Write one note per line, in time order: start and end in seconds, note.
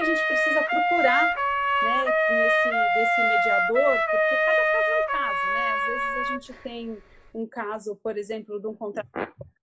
0.00 0.67 D#5
0.68 1.35 F5
1.36 2.03 C#5
2.05 2.71 D#5
2.71 3.72 F5
3.74 4.07 E5
4.07 5.07 D#5
5.07 6.42 C#5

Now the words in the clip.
a gente precisa procurar né, nesse desse mediador, porque cada caso é um caso, né? Às vezes a gente tem um caso, por exemplo, de um contrato